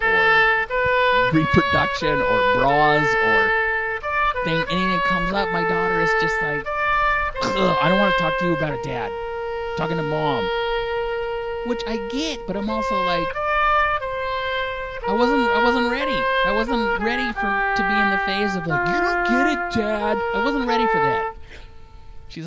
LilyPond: \new Staff \with { instrumentName = "oboe" } { \time 4/4 \tempo 4 = 90 a'4 b'4 cis''4 b'4 | a'2 d''8 b'8 cis''4 | a'2 d''4 c''4~ | c''4 ais'2.~ |
ais'2. c''4 | d''4 c''4. ais'4. | c''4 ais'8 gis'8 g'2 | f'2 ais'4 a'4 | }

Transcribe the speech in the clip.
or reproduction or bras or thing anything comes up, my daughter is just like, I don't want to talk to you about it, Dad. I'm talking to mom, which I get, but I'm also like, I wasn't I wasn't ready. I wasn't ready for to be in the phase of like, you don't get it, Dad. I wasn't ready for that. She's